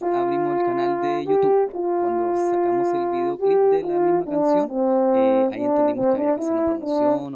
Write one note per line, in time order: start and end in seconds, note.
0.01 1.25 F4
1.25 1.68 G4
1.73 3.39 F4
3.39 3.81 G4
3.82 4.25 F4
4.26 4.68 D4
4.68 5.53 C4
5.54 5.96 D4
5.96 6.16 C4
6.16 6.37 D4
6.37 6.79 E4
6.80 7.23 D4